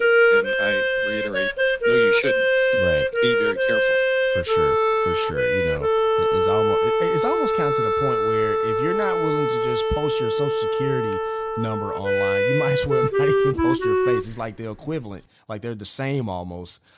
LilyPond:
\new Staff \with { instrumentName = "clarinet" } { \time 4/4 \tempo 4 = 135 ais'4 c''2 cis''8 c''8 | ais'4 c''2 ais'4 | c''2 a'2 | b'4 a'2.~ |
a'1~ | a'1~ | a'2. b'4~ | b'4 a'8 g'4 e'8 fis'4 | }